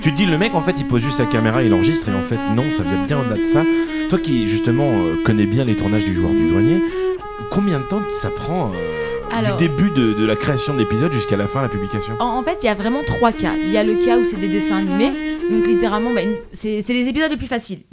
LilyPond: \new Staff \with { instrumentName = "viola" } { \time 4/4 \tempo 4 = 117 cis'2 d'4 e'4 | b8 cis'8 dis'8 cis'8 b8 e'4 dis'8 | e'2. dis'4 | e'4. fis'8 gis'2~ |
gis'4 ais'4 gis'2~ | gis'1~ | gis'4 ais'4 dis'4 f'4 | dis'4 cis'8 dis'8 f'4 ais'4 | }